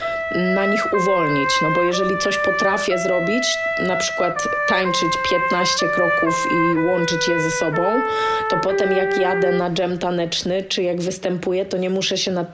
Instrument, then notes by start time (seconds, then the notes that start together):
trumpet
0.00 E5
0.93 C5
1.92 D5
2.90 E5
4.35 D5
4.84 C5
5.78 D5
6.26 C5
6.75 B4
7.72 A4
8.69 G4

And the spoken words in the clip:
na nich uwolnić. No bo jeżeli coś potrafię zrobić, na przykład tańczyć 15 kroków i łączyć je ze sobą, to potem jak jadę na dżem taneczny, czy jak występuję, to nie muszę się nad